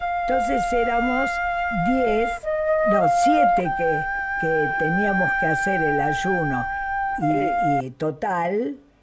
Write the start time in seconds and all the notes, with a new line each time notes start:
0.00 F5
2.43 D#5
3.00 F5
3.63 G5
7.20 F5